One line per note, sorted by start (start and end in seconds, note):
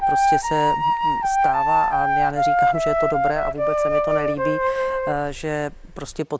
0.00 0.41 G5
0.42 1.22 A#5
1.22 1.53 G5
1.53 1.91 A5
1.91 2.31 G5
2.35 2.73 F5
2.73 3.13 E5
3.13 3.33 F5
3.34 3.54 E5
3.56 4.37 D5
4.37 5.18 C5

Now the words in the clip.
prostě se stává a já neříkám, že je to dobré a vůbec se mi to nelíbí, eh, že prostě